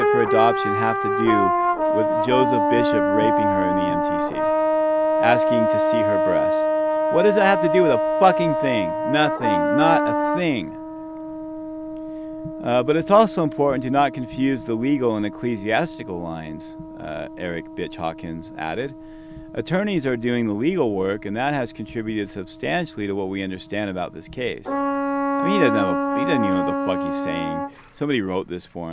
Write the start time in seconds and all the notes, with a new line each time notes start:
0.00 G#4
0.27 G4
1.27 F4
1.77 D#4
2.28 D4
4.32 D#4
9.42 D4
10.41 D#4
24.67 C#4